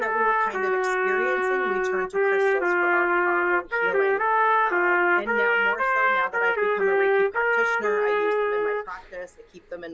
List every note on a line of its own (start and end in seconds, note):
0.00 0.52 A4
0.53 2.10 F#4
2.13 2.61 G4
2.61 3.65 F4
3.71 3.93 A#4
3.93 4.19 G4
4.19 4.71 A4
4.71 5.23 F4
5.26 5.78 A#4
5.78 6.30 C5
6.32 6.56 A#4
6.56 6.79 G#4
6.79 7.31 G4
7.34 7.83 A#4
7.83 8.87 G#4